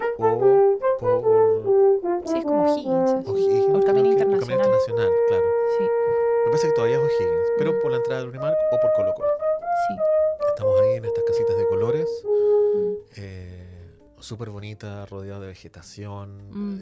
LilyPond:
\new Staff \with { instrumentName = "horn" } { \time 4/4 \tempo 4 = 147 ais'8 a'8 g'4 c''8 b'8 a'4 | g'4 f'8 e'8 d'4 c'4 | g'2. c''4 | ais'1~ |
ais'1~ | ais'8 dis''2 d''8 dis''8 f''8~ | f''8 dis''4 d''8 c''4 ais'4~ | ais'2 gis'2 | }